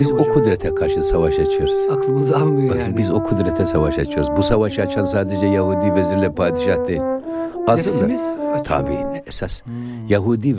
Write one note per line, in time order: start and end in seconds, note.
0.00 0.58 A4
0.60 2.90 G4
2.90 4.03 E4
4.03 4.60 D4
4.64 5.20 C#4
5.20 6.34 D4
6.34 6.92 B3
6.92 7.20 C4
7.22 7.51 E4
7.54 7.80 F4
7.80 8.08 B3
8.08 8.37 E4
8.37 8.66 D4
8.66 9.24 C#4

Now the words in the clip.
biz o hocam? kudrete karşı savaş açıyoruz. Aklımız almıyor Bakın yani. biz o kudrete savaş açıyoruz. Bu savaşı açan sadece Yahudi vezirle padişah değil. Aslında Nefsimiz açıyor. tabii esas Yahudi